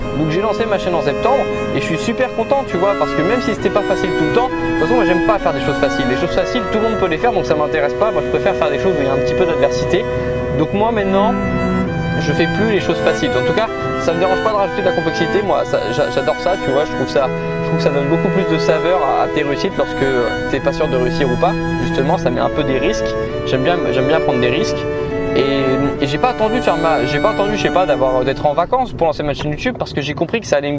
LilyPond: <<
  \new Staff \with { instrumentName = "violin" } { \time 4/4 \tempo 4 = 67 dis''2. e''4 | fis''4 gis''4 fis''4 e''4 | dis''1~ | dis''16 e''4 g''4 fis''4 e''8 fis''16~ |
fis''16 g''4 fis''2 e''8.~ | e''2 fis''4 gis''4~ | gis''4 cis''4 d''2 | e''4 fis''2. | }
  \new Staff \with { instrumentName = "violin" } { \time 4/4 c''2. cis''4 | b'2 cis''2 | b'1~ | b'2~ b'16 c''8 b'8 g'8 a'16~ |
a'16 b'2.~ b'8.~ | b'1~ | b'4 a'2.~ | a'1 | }
  \new Staff \with { instrumentName = "viola" } { \time 4/4 gis'1 | fis'4 e'4 cis'4 fis'4~ | fis'1~ | fis'16 b4 e'2~ e'8.~ |
e'2~ e'16 dis'4 gis'8.~ | gis'2 dis'4 e'4~ | e'2 fis'2 | cis'4 d'2. | }
  \new Staff \with { instrumentName = "cello" } { \time 4/4 gis2. cis'4 | dis'4 e'4 ais2 | b1~ | b16 g8 fis8 e4 a8 b8 c'8.~ |
c'16 b8 a8 b2 e8.~ | e4 e'4 b4 e4~ | e4 a4 d2 | a4 d2. | }
>>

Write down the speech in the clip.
Donc j'ai lancé ma chaîne en septembre et je suis super content, tu vois, parce que même si c'était pas facile tout le temps, de toute façon, moi j'aime pas faire des choses faciles. Les choses faciles, tout le monde peut les faire, donc ça m'intéresse pas. Moi, je préfère faire des choses où il y a un petit peu d'adversité. Donc moi maintenant, je fais plus les choses faciles. En tout cas, ça me dérange pas de rajouter de la complexité. Moi, j'adore ça. Tu vois, je trouve ça, je trouve que ça donne beaucoup plus de saveur à, tes réussites lorsque tu n'es pas sûr de réussir ou pas. Justement, ça met un peu des risques. J'aime bien, j'aime bien prendre des risques. Et, j'ai pas attendu de faire ma, j'ai pas attendu, je sais pas, d'avoir d'être en vacances pour lancer ma chaîne YouTube parce que j'ai compris que ça allait me